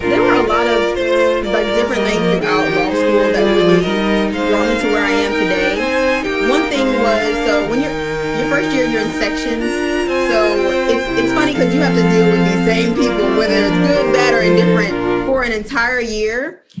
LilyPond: <<
  \new Staff \with { instrumentName = "violin" } { \time 4/4 \tempo 4 = 125 ais'4 d''4 c''4 d''4 | dis''4 g''4 c''4 d''4 | dis''4 f''2 g''4 | gis''4 g''4 f''2 |
g''1 | ais''4 gis''4 g''2 | f''2. d''4~ | d''4 c''2 ais'4 | }
  \new Staff \with { instrumentName = "violin" } { \time 4/4 f'4 ais'4 c''4 ais'4~ | ais'4 gis'8 g'8 gis'2 | ais'4 c''4 ais'2 | c''4 g'4 c''4 ais'4~ |
ais'1~ | ais'4 c''2~ c''8 ais'8 | a'2. f'4 | ais'2 a'4 f'4 | }
  \new Staff \with { instrumentName = "viola" } { \time 4/4 d'4 f'2. | ais4 dis'2 f'4 | dis'2 d'4 dis'4~ | dis'2. d'4 |
dis'1 | f'2. e'4 | c'2. ais8 c'8 | d'4 g'4 f'8 dis'8 d'4 | }
  \new Staff \with { instrumentName = "cello" } { \time 4/4 ais,4 ais4 a4 ais8 gis8 | g8 f8 dis4 gis4 g8 f8 | g4 gis4 ais4 dis'8 d'8 | c'4 ais4 gis4 ais4 |
dis2. dis'4 | d'4 c'8 ais8 c'4 c4 | f2. ais8 a8 | g8 f8 dis4 f4 ais,4 | }
>>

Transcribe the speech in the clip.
There were a lot of like different things throughout law school that really brought me to where I am today. One thing was so when you're your first year you're in sections. So it's it's funny because you have to deal with these same people whether it's good bad or indifferent for an entire year.